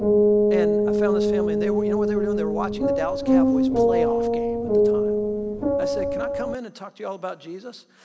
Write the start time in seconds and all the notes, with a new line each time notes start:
0.00 G#3
2.80 C#4
3.26 C4
3.74 A#3
4.67 G#3
5.62 C#4